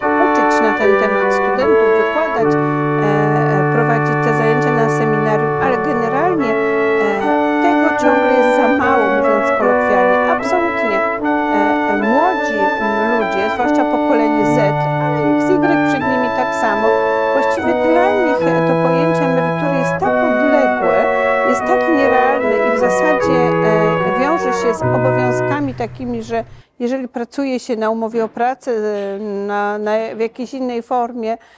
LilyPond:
<<
  \new Staff \with { instrumentName = "trumpet" } { \time 4/4 \tempo 4 = 75 d''2 cis''4 d''4~ | d''1 | e''4 fis''4 g''4 fis''8 e''8 | d''4 e''4 fis''4 a''4~ |
a''8 g''8 fis''2~ fis''8 g''8 | a''2 fis''4 gis''4~ | gis''4 fis''4 e''4 dis''4 | e''8 dis''8 cis''2 b'4 | }
  \new Staff \with { instrumentName = "horn" } { \time 4/4 a'4 b'4 a'2~ | a'1~ | a'2 b'4 cis''4 | b'4 a'2.~ |
a'1~ | a'4 cis''4 b'2~ | b'8 cis''8 dis''4 cis''4 b'4~ | b'2~ b'8 ais'8 fis'4 | }
  \new Staff \with { instrumentName = "trombone" } { \time 4/4 fis'4 g'8 fis'8 e'4 fis'4~ | fis'1 | cis'4 d'2 cis'4 | fis'4 e'4 d'4 e'8 d'8 |
e'4 d'2. | e'2 dis'4 e'4~ | e'4 fis'2. | e'8 fis'8 gis'4 fis'8. e'16 dis'4 | }
  \new Staff \with { instrumentName = "tuba" } { \time 4/4 d'4 g4 a4 d4~ | d2. fis4 | a4 d'4 b4 ais4 | b4 cis'4 d'4 cis'4~ |
cis'4 d'4 d4 d'4 | cis'4 a4 b4 e4~ | e4 b4 ais4 b8 ais8 | gis8 fis8 e4 fis4 b,4 | }
>>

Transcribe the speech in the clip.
uczyć na ten temat studentów, wykładać, e, e, prowadzić te zajęcia na seminarium, ale generalnie e, tego ciągle jest za mało, mówiąc kolokwialnie. Absolutnie młodzi ludzie, zwłaszcza pokolenie Z, ale XY przed nimi tak samo, właściwie dla nich to pojęcie emerytury jest tak odległe, jest tak nierealne i w zasadzie e, wiąże się z obowiązkami takimi, że jeżeli pracuje się na umowie o pracę e, na, na, w jakiejś innej formie,